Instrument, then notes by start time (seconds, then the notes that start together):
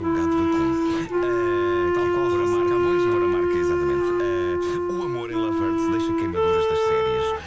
clarinet
0.00 E4
1.10 F4
5.30 E4
6.33 A4